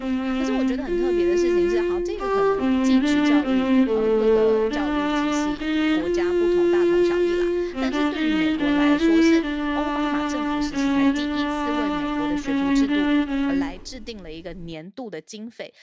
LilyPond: \new Staff \with { instrumentName = "viola" } { \time 4/4 \tempo 4 = 140 c'2 f'2~ | f'4 g'4 c'4 d'4 | c'4 a2 d'4~ | d'4 dis'4 f'2~ |
f'2 c'8 d'8 dis'4 | d'4 e'4 d'2~ | d'4 cis'4 d'2~ | d'4 cis'4 d'4 cis'4 | }